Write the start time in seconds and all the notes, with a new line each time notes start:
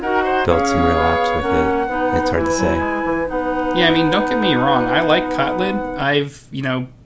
0.00 D#4 F#4 A#4 F#5
0.23 C5
0.46 C#4 G#4 C#5 F5
0.95 B3
1.40 A#3 C#4 F#5
1.86 B3 D#4 B4
2.34 E3 E4 G#5
2.57 F#3
2.79 G#3
3.04 E3
3.25 B3 D#4 F#5